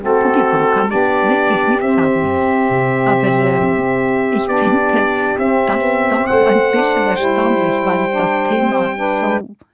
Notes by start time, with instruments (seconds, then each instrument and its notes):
0.00 tuba A3, saxophone C4 F#4, trumpet A4
0.88 tuba B3, saxophone D4 G4, trumpet D5
1.80 tuba C4, saxophone C4, trumpet E5
2.69 tuba C3
3.60 tuba C4
4.47 tuba B3, saxophone D4, trumpet D5
5.38 tuba C4, saxophone C4, trumpet E5
5.81 tuba B3
6.26 tuba A3, saxophone C5, trumpet F#5
6.72 saxophone D4
7.16 tuba G3, saxophone E4, trumpet G5
8.10 saxophone D4
8.54 saxophone C4
8.95 saxophone D4 B4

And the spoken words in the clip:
Publikum kann ich wirklich nicht sagen. Mhm. Aber ähm, ich finde das doch ein bisschen erstaunlich, weil das Thema so